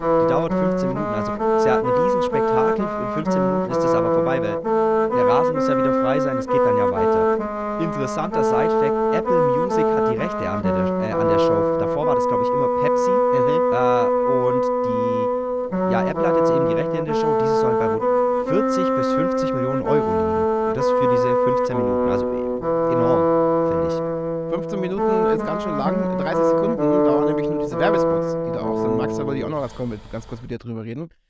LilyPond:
\new Staff \with { instrumentName = "bassoon" } { \time 4/4 \tempo 4 = 65 e8 fis8 gis8 a8 b8 a8 gis8 fis8 | e4 a8 b8 c'4 b8 a8 | gis4 a4 b8 a8 gis8 fis8 | e4 b2.~ |
b4 fis8 e4 a4 b8 | c'4. a4 b4 b,8~ | b,8 e2~ e8 a8 gis8 | fis8 e8 d4 e4 a,4 | }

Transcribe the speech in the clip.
Die dauert 15 Minuten. Also ist ja ein Riesenspektakel. In 15 Minuten ist das aber vorbei, weil der Rasen muss ja wieder frei sein, es geht dann ja weiter. Interessanter Side-Fact: Apple Music hat die Rechte an der, äh, an der Show. Davor war das, glaube ich, immer Pepsi. Äh, und die, ja, Apple hat jetzt eben die Rechte in der Show. Diese sollen bei rund 40 bis 50 Millionen Euro liegen. Und das für diese 15 Minuten. Also äh, enorm, finde ich. 15 Minuten ist ganz schön lang. 30 Sekunden dauern nämlich nur diese Werbespots, die da auch sind. Max, da wollte ich auch noch ganz, kurz mit- ganz kurz mit dir drüber reden.